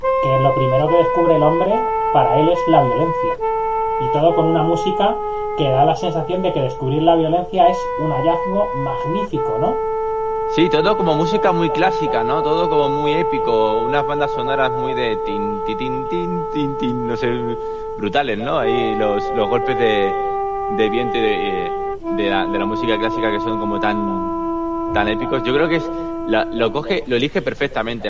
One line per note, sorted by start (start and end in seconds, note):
0.02 0.85 C5
0.85 1.67 B4
1.67 2.52 A4
2.52 3.36 B4
3.38 4.22 A4
4.25 5.92 G#4
5.92 7.59 A4
7.59 9.28 B4
9.30 18.59 A4
18.59 21.97 G4
21.97 27.04 E4